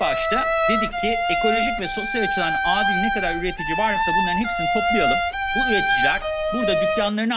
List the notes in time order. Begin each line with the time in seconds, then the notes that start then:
0.00 E5
0.91 F5
1.82 G5
3.57 A5
4.44 F5
5.32 G5
6.21 D#5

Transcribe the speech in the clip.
başta dedik ki ekolojik ve sosyal açıdan adil ne kadar üretici varsa bunların hepsini toplayalım. Bu üreticiler burada dükkanlarını